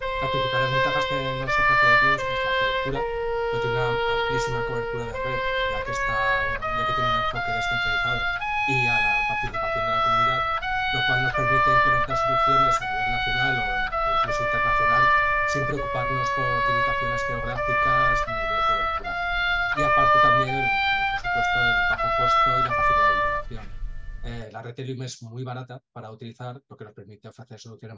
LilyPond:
\new Staff \with { instrumentName = "oboe" } { \time 4/4 \tempo 4 = 82 c''2 d''4 c''4 | ais'2. c''4 | cis''4 dis''4 f''4. gis''8~ | gis''4 e''4. fis''4 d''8~ |
d''8 e''4 fis''4. e''8 d''8~ | d''4. cis''2~ cis''8 | d''4 e''4 f''4 d''4 | g''4 f''4 e''4 d''4 | }